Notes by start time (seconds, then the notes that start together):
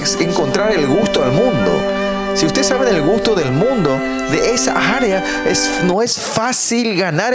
0.00 G3 B3 G4 D5
3.39 C4 E5
4.68 F5
5.08 B3 D4 G5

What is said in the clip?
encontrar el gusto al mundo. Si ustedes saben el gusto del mundo, de esa área, es, no es fácil ganar